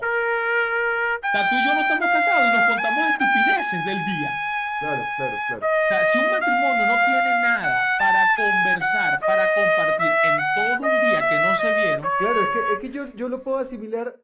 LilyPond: \new Staff \with { instrumentName = "trumpet" } { \time 4/4 \tempo 4 = 150 ais'2. g''4~ | g''4 f''2 gis''4 | g''4 gis''2.~ | gis''2 dis''2 |
f''2. fis''4 | a''4 gis''4 fis''4 dis''4~ | dis''4 e''4 fis''4 dis''4 | e''4 dis''4 cis''2 | }